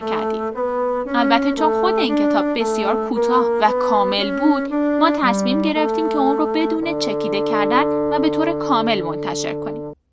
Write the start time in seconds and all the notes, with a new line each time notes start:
0.00 A3
0.54 B3
1.05 C#4
1.56 A3
2.07 D4
2.58 A3
3.14 A#3
3.64 B3
4.17 C#4
4.69 D4
5.22 G3
5.73 A3
6.81 D3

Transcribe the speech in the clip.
کردیم. البته چون خود این کتاب بسیار کوتاه و کامل بود ما تصمیم گرفتیم که اون رو بدون چکیده کردن و به طور کامل منتشر کنیم.